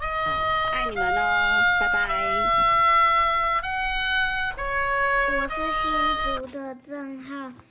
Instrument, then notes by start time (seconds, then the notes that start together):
oboe
0.00 D#5
0.95 F5
2.08 E5
3.62 F#5
4.57 C#5
5.49 D#5